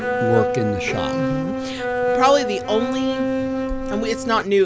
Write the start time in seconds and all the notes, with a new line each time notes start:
0.00 B3
0.89 C4
1.77 B3
2.64 C4